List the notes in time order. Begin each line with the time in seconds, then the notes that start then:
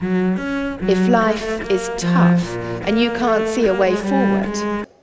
0.01 F#3
0.37 C#4
0.80 F#3
1.22 G#3
1.40 A3
1.62 A#3
2.01 F3
2.42 A#2
2.83 A#3
3.20 A3
3.66 A#3
3.85 G#3
4.03 G3
4.44 G#3